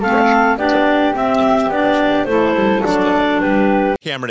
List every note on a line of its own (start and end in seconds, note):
0.00 0.57 A3
0.00 0.58 C4
0.00 0.57 A4
0.00 0.57 F5
0.57 1.13 B3
0.57 1.14 D4
0.57 2.27 G4
0.57 1.14 D5
1.14 1.70 C4
1.14 1.68 C4
1.14 1.71 E5
1.68 2.25 B3
1.68 2.27 D4
1.68 2.24 D5
2.24 2.53 A3
2.24 2.83 E4
2.24 3.41 A4
2.24 2.81 C5
2.54 2.82 G3
2.83 3.42 F#3
2.83 3.96 D4
2.83 3.40 D5
3.40 3.96 G3
3.40 3.96 G4
3.40 3.96 B4